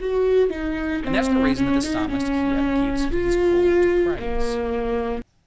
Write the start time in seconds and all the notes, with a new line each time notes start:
0.00 F#4
0.50 D#4
1.04 C4
1.57 C#4
1.82 D#4
2.08 C#4
3.11 F4
4.19 A#3